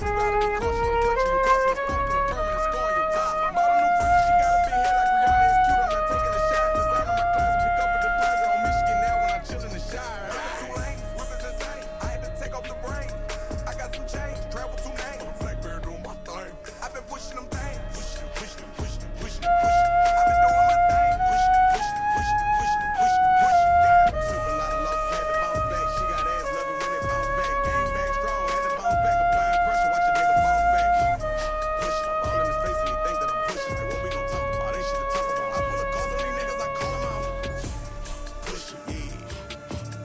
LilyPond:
\new Staff \with { instrumentName = "flute" } { \time 4/4 \tempo 4 = 51 gis'8 ais'8 c''8 cis''8 dis''4 f''4 | fis''4 dis''4 f''2 | dis''1~ | dis''1~ |
dis''8 f''4. fis''8 gis''4 fis''8 | f''8 dis''2 cis''4.~ | cis''8 f''2 dis''4.~ | dis''8 cis''2.~ cis''8 | }